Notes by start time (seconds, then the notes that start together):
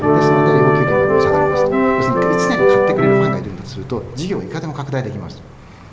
0.00 D3 A3 F#4 D5
0.84 G3 B3 G4
1.07 A3 C4
1.29 B3 D4
1.50 G3 B3
1.70 C4 E5
2.12 F3 A4 D5
2.56 G3 B3 G4
2.96 C3 G3 E5